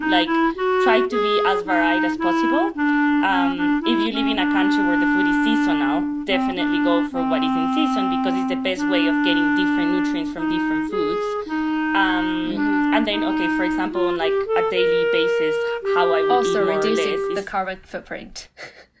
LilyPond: \new Staff \with { instrumentName = "clarinet" } { \time 4/4 \tempo 4 = 110 dis'8 e'8 fis'4 gis'4 dis'4 | e'4 d'4 cis'8 d'8 e'8 cis'8 | d'2.~ d'8 c'8 | d'4 c'2. |
d'2. dis'4 | gis'4 dis'2 d'4 | dis'4. f'8 g'8 a'8 ais'4~ | ais'4 g'2. | }